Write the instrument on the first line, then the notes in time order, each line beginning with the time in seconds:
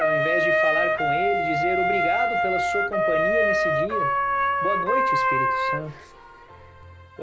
trumpet
0.00 D#5
0.98 F5
2.92 D#5
3.90 C#5
4.87 C5